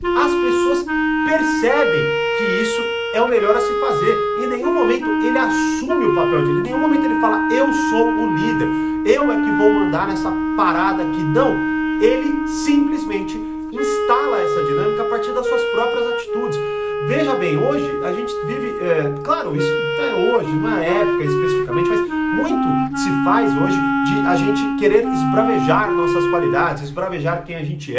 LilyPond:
\new Staff \with { instrumentName = "clarinet" } { \time 4/4 \tempo 4 = 72 f'4 dis'4 ais'2 | gis'4. f'8 dis'4 f'4 | dis'2. d'4 | dis'1~ |
dis'8 gis'2 ais'4 gis'8~ | gis'2.~ gis'8 ais'8~ | ais'8 dis'8 f'8 fis'8 f'8 dis'8 c'8 cis'8~ | cis'2 c'4 f'4 | }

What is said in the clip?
as pessoas percebem que isso é o melhor a se fazer. Em nenhum momento ele assume o papel dele, em nenhum momento ele fala, eu sou o líder, eu é que vou mandar nessa parada aqui. Não, ele simplesmente instala essa dinâmica a partir das suas próprias atitudes. Veja bem, hoje a gente vive, é, claro, isso é hoje, não é época especificamente, mas muito se faz hoje de a gente querer esbravejar nossas qualidades, esbravejar quem a gente